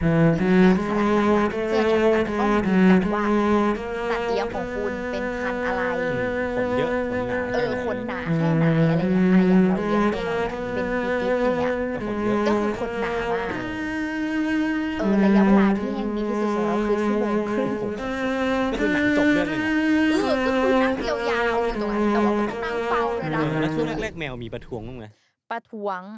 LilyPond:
\new Staff \with { instrumentName = "cello" } { \time 4/4 \tempo 4 = 80 e8 fis8 gis4 a4 gis8 fis8 | gis4 ais4 b2~ | b2. e4 | fis4 gis8 ais8 b2 |
gis4 ais4 dis'2 | g4 gis2. | c'4 d'4 dis'4 c'4 | ais4 gis4 ais4 dis4 | }